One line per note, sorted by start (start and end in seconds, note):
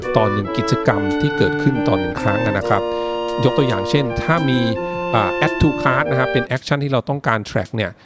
0.00 0.44 B3
0.00 0.43 F#4
0.00 0.45 B4
0.00 0.43 D5
0.43 0.87 C#4
0.43 0.86 E4
0.43 1.72 A4
0.43 0.86 E5
0.87 2.15 D4
0.87 1.29 D4
0.87 1.73 F#5
1.29 1.73 D3
1.72 2.16 D4
1.72 2.16 A#4
1.72 2.15 G5
2.15 2.59 C4
2.15 2.59 D#4
2.15 2.58 C5
2.15 2.58 A5
2.58 4.33 A#3
2.58 4.33 F4
2.58 4.30 D5
2.58 4.09 A#5
4.09 4.74 G5
4.31 4.76 C4
4.31 4.73 E4
4.31 5.61 C5
4.73 5.18 F3
4.73 6.03 F4
4.73 6.04 A5
5.18 5.40 F4
5.42 5.63 E4
5.62 5.85 D4
5.62 6.47 D5
5.85 6.03 C4
6.03 6.46 A#3
6.03 6.47 G4
6.03 6.47 G5